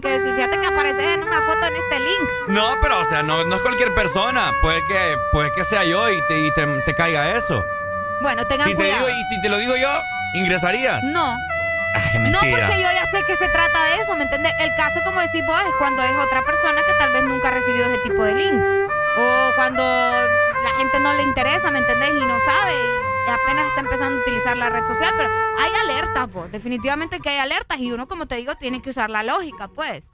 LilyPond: \new Staff \with { instrumentName = "trumpet" } { \time 4/4 \tempo 4 = 73 g'4. a'8 b'4 a'4 | b'4 cis''4 d''2~ | d''2. fis''4~ | fis''2 e''2 |
d''4 e''2 c''4 | d''4 b'4 g'4 d''4 | e''8 d''8 c''4 d''4 c''8 b'8 | c''4 b'4 a'2 | }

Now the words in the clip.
que decir? Fíjate que apareces en una foto en este link. No, pero o sea, no, no es cualquier persona. Puede que, puede que sea yo y te, y te, te caiga eso. Bueno, tengan Si te cuidado. digo, y si te lo digo yo, ingresarías. No. Qué No, porque yo ya sé que se trata de eso, ¿me entiendes? El caso, como decís vos, es cuando es otra persona que tal vez nunca ha recibido ese tipo de links. O cuando la gente no le interesa, ¿me entendés? Y no sabe y apenas está empezando a utilizar la red social. Pero hay alertas, pues. Definitivamente que hay alertas y uno, como te digo, tiene que usar la lógica, pues.